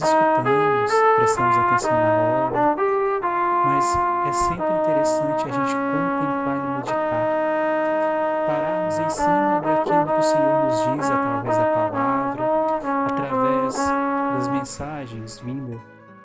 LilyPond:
\new Staff \with { instrumentName = "trombone" } { \time 4/4 \tempo 4 = 131 dis'4 gis'4 a'4 f'4 | dis'4. d'8 g'4 f'4~ | f'2 dis'2 | cis'2. dis'4~ |
dis'1 | d'4 dis'8 d'8 dis'2 | cis'4 dis'4 cis'4 dis'4 | cis'4 c'4 cis'2 | }